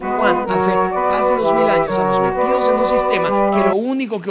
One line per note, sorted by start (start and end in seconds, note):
0.00 0.46 G#3
0.00 0.47 B3
0.00 0.22 F#4
0.00 0.48 B4
0.22 0.43 F4
0.43 0.93 F#3
0.43 1.41 F#4
0.43 0.90 A#4
0.43 0.91 C#5
0.91 1.39 B3
0.91 1.86 B4
0.91 1.38 D5
1.39 1.86 E3
1.39 1.88 G4
1.39 1.86 E5
1.86 2.34 F#3
1.86 3.26 F#4
1.86 2.33 A#4
1.86 2.33 C#5
2.34 3.27 B3
2.34 3.51 B4
2.34 3.51 D5
3.26 3.73 G3
3.26 3.73 G4
3.51 3.73 C#5
3.51 3.73 E5